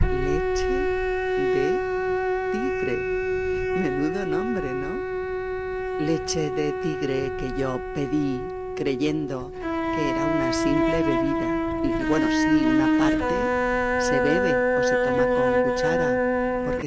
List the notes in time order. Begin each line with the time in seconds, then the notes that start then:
0.02 F#4
9.62 E4
12.01 D#4
13.20 B3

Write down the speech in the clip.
leche de tigre. Menudo nombre, ¿no? Leche de tigre que yo pedí creyendo que era una simple bebida. Y, y, bueno, sí, una parte se bebe o se toma con cuchara porque